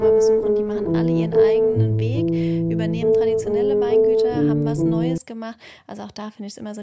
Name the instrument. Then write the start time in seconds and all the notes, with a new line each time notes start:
tuba
0.00 A3
0.41 G#3
0.85 E3
1.32 A3
1.75 A2
2.14 E3
3.00 A3
3.44 G#3
3.88 A3
4.33 D3
4.77 E3